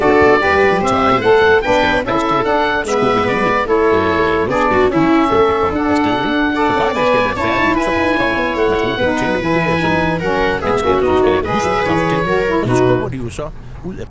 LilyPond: <<
  \new Staff \with { instrumentName = "oboe" } { \time 4/4 \tempo 4 = 147 d''2 e''4 fis''4 | g''4 e''4 fis''4 e''4 | d''4 cis''2 d''4 | e''2 fis''2~ |
fis''4 gis''4 a''4 gis''4~ | gis''4 fis''2 gis''4~ | gis''4 fis''4 e''4 dis''8 cis''8 | dis''8 e''8 cis''2 b'4 | }
  \new Staff \with { instrumentName = "viola" } { \time 4/4 a'4 b'4 c''2 | b'4 a'2 b'4~ | b'4 a'2 gis'8 fis'8 | e'4 a'2. |
d''2 cis''4 b'4 | cis''2 b'2~ | b'4 ais'4 gis'8 fis'4. | b'2 ais'4 fis'4 | }
  \new Staff \with { instrumentName = "saxophone" } { \time 4/4 fis'4 g'2 a'4 | d'4 e'4 d'4 b4~ | b4 e'2 d'4 | cis'2 d'2 |
a'4 b'4 e'2~ | e'2 dis'4 e'4 | dis'4 cis'4 b8 cis'8 dis'4 | gis'2 fis'8 e'8 dis'4 | }
  \new Staff \with { instrumentName = "tuba" } { \time 4/4 d'4 g4 c'4 a4 | b4 cis'4 d'4 gis4~ | gis4 a2 b4 | cis'4 a4 d'2~ |
d'8 cis'8 b4 cis'8 dis'8 e'8 dis'8 | cis'8 b8 a4 b4 e4~ | e4 fis4 gis8 ais8 b8 ais8 | gis8 fis8 e4 fis4 b,4 | }
>>